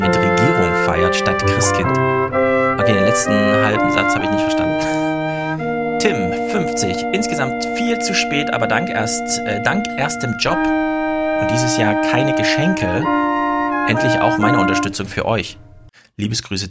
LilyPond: <<
  \new Staff \with { instrumentName = "trumpet" } { \time 4/4 \tempo 4 = 129 f''2 d''2 | c''4 e''4 d''4 dis''4 | f''4 g''2. | f''1~ |
f''1~ | f''2~ f''8 g''4.~ | g''2.~ g''8 gis''8 | ais''4. gis''8 g''4 f''4 | }
  \new Staff \with { instrumentName = "horn" } { \time 4/4 c''2. b'4 | g'4 c''4 d''4 c''4 | ais'1~ | ais'1~ |
ais'1~ | ais'1~ | ais'1~ | ais'1 | }
  \new Staff \with { instrumentName = "trombone" } { \time 4/4 a'2 g'4. f'8 | e'4 g'2. | f'4 dis'2. | d'1~ |
d'1~ | d'2~ d'8 dis'4.~ | dis'1 | f'2 dis'4 f'4 | }
  \new Staff \with { instrumentName = "tuba" } { \time 4/4 f2 g4 g,4 | c4 c'4 b4 c'4 | d'4 dis'4 dis2 | ais1~ |
ais1~ | ais2~ ais8 dis'4.~ | dis'1 | d'2 dis'4 d'4 | }
>>